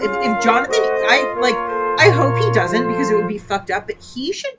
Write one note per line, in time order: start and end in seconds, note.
0.00 0.68 C#4
0.00 0.67 F4
0.00 0.34 G#4
0.00 0.68 F5
0.36 0.65 A#4
0.65 1.33 A3
0.65 1.00 F#4
0.65 1.32 C5
0.65 1.36 D#5
1.00 3.34 F4
1.33 1.98 A#3
1.33 1.68 A#4
1.33 1.67 C#5
1.67 2.01 A4
1.67 2.01 C5
1.98 2.65 A#2
1.98 2.68 A#4
1.98 2.67 C#5
2.67 3.34 F3
2.67 3.34 A4
2.67 3.33 C5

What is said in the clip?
If if Jonathan I like I hope he doesn't because it would be fucked up but he should